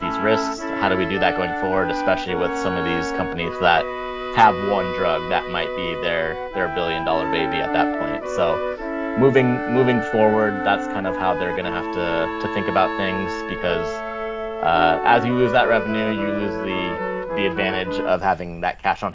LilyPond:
<<
  \new Staff \with { instrumentName = "flute" } { \time 4/4 \tempo 4 = 106 a'4 e''4 fis''4 g''4 | fis''2 dis''2~ | dis''2. fis''8 g''8~ | g''8 a''8 g''8 fis''8 e''8 d''4 e''8~ |
e''8 fis''2. gis''8~ | gis''8 a''2.~ a''8 | e''2 fis''4 d''4 | e''8 d''8 cis''4 b'4 a'8 b'8 | }
  \new Staff \with { instrumentName = "oboe" } { \time 4/4 e'4 a'2 b'4 | cis''2 b'2~ | b'1~ | b'8 a'2 b'4 a'8~ |
a'2.~ a'8 b'8~ | b'8 cis''2.~ cis''8~ | cis''2 a'4 b'4~ | b'4. a'4 gis'8 fis'8 b'8 | }
  \new Staff \with { instrumentName = "clarinet" } { \time 4/4 cis'4 e'4 d'2 | cis'2 fis'2~ | fis'2.~ fis'8 e'8~ | e'4. d'8 e'8 fis'4 e'8~ |
e'8 d'2.~ d'8~ | d'8 e'2.~ e'8 | a'2 fis'2 | e'2 fis'8 e'4 d'8 | }
  \new Staff \with { instrumentName = "bassoon" } { \time 4/4 a4 cis'4 d'4 b4 | ais2 b2~ | b2.~ b8 e'8~ | e'8 cis'4 d'4 b4 cis'8~ |
cis'8 d'2 c'4 b8~ | b8 a2.~ a8~ | a2 d'8 cis'8 b8 a8 | gis8 e8 a8 gis8 fis8 e8 fis8 gis8 | }
>>